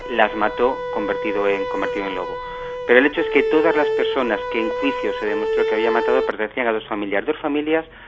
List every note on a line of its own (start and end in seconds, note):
0.00 3.13 B4
3.13 4.18 A4
4.21 5.24 B4
5.24 6.30 A4